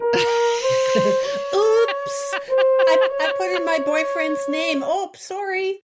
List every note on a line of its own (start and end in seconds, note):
0.00 0.61 A#4
0.61 1.23 C5
1.23 2.46 C#5
2.48 3.08 C5
3.08 4.94 C#5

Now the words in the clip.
Oops. I, I put in my boyfriend's name. Oh, sorry.